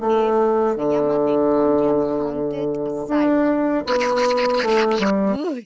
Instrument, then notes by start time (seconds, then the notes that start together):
bassoon
0.00 A3
0.76 D3
3.07 D4
3.85 B3
4.62 A3
4.98 G3